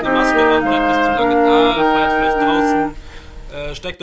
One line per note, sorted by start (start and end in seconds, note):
0.00 0.32 C4
0.00 1.15 D#4
0.00 0.61 G4
0.00 0.58 D#5
0.32 0.61 A#3
0.60 1.16 G#3
0.60 1.21 C5
0.60 1.75 F5
1.16 1.74 A#3
1.16 1.74 D4
1.16 2.94 A#4
1.74 2.90 D#3
1.74 2.32 D#4
1.74 2.91 G5
2.34 2.92 D4